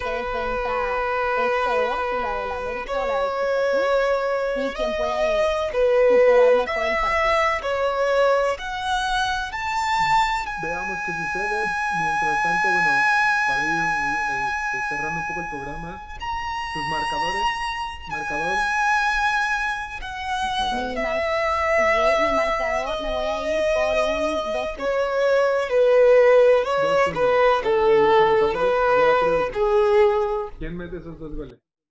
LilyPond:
\new Staff \with { instrumentName = "violin" } { \time 4/4 \tempo 4 = 63 b'2. cis''4~ | cis''4 dis''4 b'4 e''4 | cis''4 fis''4 a''4 gis''4~ | gis''1~ |
gis''4 ais''2 gis''4~ | gis''4 fis''4 e''2 | dis''2 cis''4 b'4 | cis''8 b'8 a'4 b'4 gis'4 | }